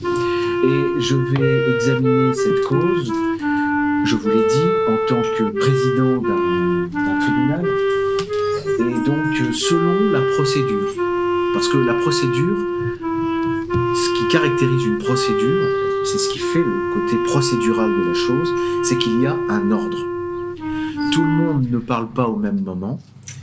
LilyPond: \new Staff \with { instrumentName = "clarinet" } { \time 4/4 \tempo 4 = 89 f'2 ais'4 a'8 g'8 | f'8 e'8 d'4~ d'16 a'4.~ a'16~ | a'16 g'4 f'4 d'4 g'8.~ | g'16 gis'8 g'16 f'16 dis'4 g'4.~ g'16~ |
g'16 f'2. e'8.~ | e'16 f'2 g'4.~ g'16~ | g'16 f'2.~ f'8.~ | f'2~ f'8 dis'8 d'4 | }